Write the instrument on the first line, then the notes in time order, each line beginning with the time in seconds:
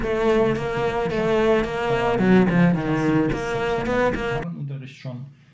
cello
0.02 A3
0.56 A#3
1.10 A3
1.64 A#3
2.18 F#3
2.49 F3
2.74 D#3
3.32 A#3
3.85 B3
4.14 A#3